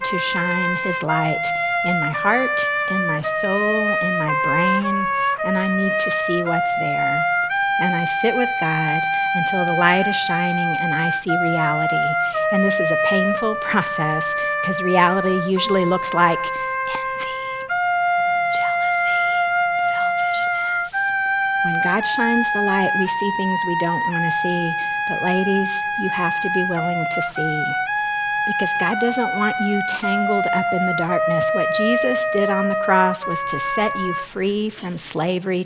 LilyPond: \new Staff \with { instrumentName = "trumpet" } { \time 4/4 \tempo 4 = 56 c''4 f''4 d''4 dis''4 | c''8 cis''8 dis''4 f''4 g''4~ | g''2~ g''8 f''4 dis''8~ | dis''8 d''2 c''4.~ |
c''8 f''2. g''8~ | g''8 gis''4 ais''4 gis''4.~ | gis''4 f''8 fis''8 gis''4 fis''4 | f''4 dis''2 cis''4 | }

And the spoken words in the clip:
to shine His light in my heart, in my soul, in my brain, and I need to see what's there. And I sit with God until the light is shining and I see reality. And this is a painful process because reality usually looks like envy, jealousy, selfishness. When God shines the light, we see things we don't want to see. But, ladies, you have to be willing to see because God doesn't want you tangled up in the darkness. What Jesus did on the cross was to set you free from slavery